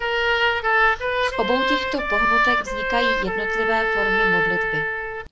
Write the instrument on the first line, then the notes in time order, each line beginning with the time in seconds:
oboe
0.00 A#4
0.63 A4
1.00 B4
1.31 C5
1.97 D5
2.66 C5
3.26 A4